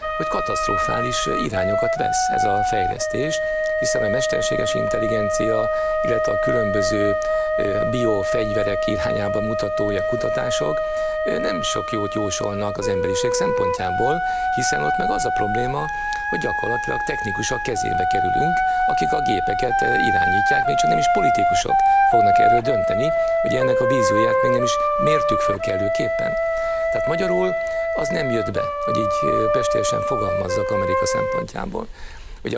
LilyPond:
\new Staff \with { instrumentName = "flute" } { \time 4/4 \tempo 4 = 61 dis''4. e''8 fis''4 dis''4~ | dis''1~ | dis''1~ | dis''4 b'4 fis''2 |
gis''2 fis''2 | g''4 f''4 g''8 f''8 e''4 | c''4 d''4 e''2~ | e''4 d''2 c''4 | }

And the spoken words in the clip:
hogy katasztrofális irányokat vesz ez a fejlesztés, hiszen a mesterséges intelligencia, illetve a különböző biofegyverek irányába mutatója kutatások nem sok jót jósolnak az emberiség szempontjából, hiszen ott meg az a probléma, hogy gyakorlatilag technikusok kezébe kerülünk, akik a gépeket irányítják, még csak nem is politikusok fognak erről dönteni, hogy ennek a vízióját még nem is mértük föl kellőképpen. Tehát magyarul az nem jött be, hogy így pestélyesen fogalmazzak Amerika szempontjából. Ugye